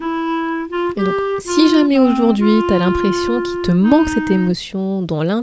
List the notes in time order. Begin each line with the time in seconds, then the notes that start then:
0.00 E4
0.69 F4
0.95 G4
1.44 F4
1.90 C4
2.37 F4
3.81 D#4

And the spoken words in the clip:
Et donc, si jamais aujourd'hui tu as l'impression qu'il te manque cette émotion dans l'un